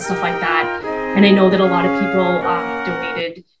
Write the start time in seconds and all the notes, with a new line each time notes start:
0.00 D#4 G4 A#4 G5
0.43 F4
0.80 C4 D#4 G#4 D#5
1.60 C#4 F5
2.39 A#3 A#4 F#5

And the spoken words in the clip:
stuff like that. And I know that a lot of people um, donated